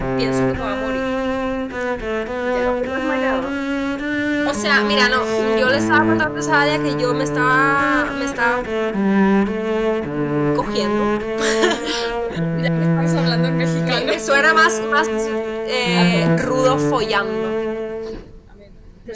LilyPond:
\new Staff \with { instrumentName = "cello" } { \time 4/4 \tempo 4 = 106 c4 c'2 b8 a8 | b4 c'4 cis'4 d'4 | gis4 a4 a,4 d4~ | d4.~ d16 d'8 cis'8 b8 a8 g16~ |
g8. a4 d4 gis4 a16~ | a8. ais4 e2~ e16~ | e8. a2.~ a16 | f8 e8 d4 a2 | }